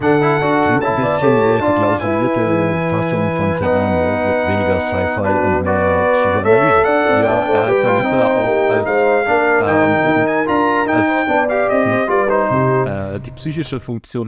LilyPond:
<<
  \new Staff \with { instrumentName = "trumpet" } { \time 4/4 \tempo 4 = 149 fis''2 a''2~ | a''4 gis''2.~ | gis''4 fis''2.~ | fis''4 b'4 d''2 |
e''4 fis''4 g''2~ | g''2 f''2 | g''4. gis''8 ais''4 g''4~ | g''8 f''8 dis''4 d''8 c''4. | }
  \new Staff \with { instrumentName = "horn" } { \time 4/4 a'2~ a'8 d''8 cis''4 | d''4 b'2.~ | b'1~ | b'4 fis'4 b'2 |
cis''4 d''4. c''8 b'4 | c''4 g'4 c''4 ais'4~ | ais'2.~ ais'8 c''8 | d''4. c''8 b'4 g'4 | }
  \new Staff \with { instrumentName = "trombone" } { \time 4/4 d'8 e'8 fis'4 e'4 g'4 | f'4 e'2.~ | e'4 dis'2.~ | dis'4 d'4 fis'2 |
a'2 d'4 g'8 f'8 | dis'2. d'4 | dis'2 f'4 dis'4 | d'8 g'4. f'8 dis'4. | }
  \new Staff \with { instrumentName = "tuba" } { \time 4/4 d4 d'4 cis'8 b8 a4 | d'4 e'4 e2~ | e4 b2.~ | b1 |
a4 d'8 c'8 b8 a8 g4 | c'4 ais4 gis4 ais4 | dis4 dis'4 d'4 dis'4 | b4 c'4 g4 c4 | }
>>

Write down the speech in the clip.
Klingt ein bisschen wie die verklausulierte Fassung von Serrano mit weniger Sci-Fi und mehr Psychoanalyse. Ja, er hat dann Hitler auch als, ähm, in, als in, die psychische Funktion